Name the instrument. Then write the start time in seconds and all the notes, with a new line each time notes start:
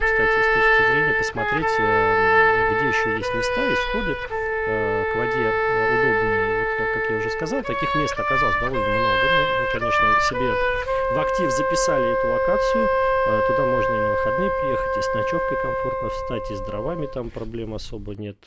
oboe
0.00 A4
1.36 G#4
1.60 A4
3.21 B4
4.30 A4
7.63 C#5
8.15 D5
8.72 C5
9.80 D5
10.32 B4
10.86 C5